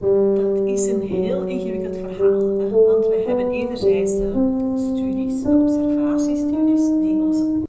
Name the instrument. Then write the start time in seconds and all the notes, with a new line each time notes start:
tuba
0.00 G3
1.11 F#3
2.17 G3
2.71 A3
3.25 B3
3.81 G3
4.33 C4
5.44 D4
6.52 D#4